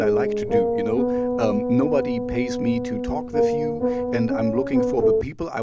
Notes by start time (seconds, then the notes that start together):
0.00 G#3
0.49 A#3
0.95 B3
3.33 A#3
3.80 B3
4.27 C#4
4.73 B3
5.00 A3